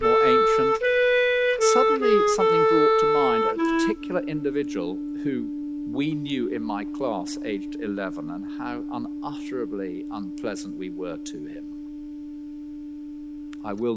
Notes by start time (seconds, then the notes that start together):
0.01 A4
0.80 B4
1.58 A4
1.99 G#4
2.36 A4
3.55 E4
3.92 D4